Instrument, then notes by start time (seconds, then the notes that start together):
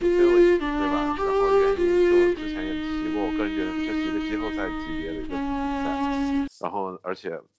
viola
0.01 F4
0.59 D4
1.17 G4
1.76 F4
2.37 D#4
5.29 C#4